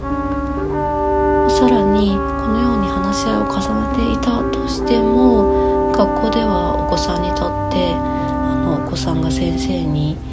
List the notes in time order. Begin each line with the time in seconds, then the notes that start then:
0.00 C#4
0.72 D4
2.05 C#4
4.82 D4